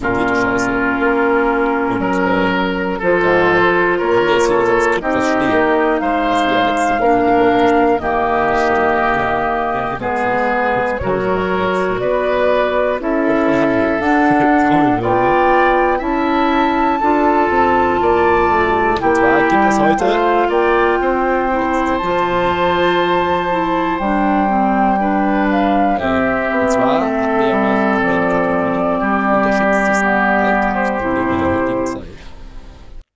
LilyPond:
<<
  \new Staff \with { instrumentName = "flute" } { \time 4/4 \tempo 4 = 60 ais'2. c''4 | cis''4 dis''4 f''2 | dis''2 b'4 cis''4 | d''4 e''4 fis''4 g''4 |
a''2. g''4 | f''8 g''4. a''2 | g''4. f''8 e''2 | d''2~ d''8. c''4~ c''16 | }
  \new Staff \with { instrumentName = "oboe" } { \time 4/4 f'2 ais'4 a'4 | ais'8 a'8 g'4 c''4 ais'4 | g'2 gis'4 ais'4 | b'4 a'2 d''4 |
e''4 a'4 d''4 g'4 | c''8 d''8 c''2.~ | c''4 b'4 g'4 a'4~ | a'4 g'2. | }
  \new Staff \with { instrumentName = "clarinet" } { \time 4/4 cis'2. f'4~ | f'4 dis'2 d'4 | ais2 b4 fis'4~ | fis'4 e'4 d'4 f'4 |
e'4 f'2 e'4 | f'4. e'8 f'4. e'8 | d'8 c'8 d'4 c'2~ | c'2 b4 e'4 | }
  \new Staff \with { instrumentName = "bassoon" } { \time 4/4 ais,4 ais4 fis4 f4 | ais4 c'8 ais8 gis4 ais4 | dis2 gis4 fis4 | b4 cis'4 d'4 b4 |
cis'4 d'8 c'8 ais8 a8 ais8 g8 | a8 ais8 c'4 f2 | g2 c'8 b8 a8 g8 | f4 g2 c4 | }
>>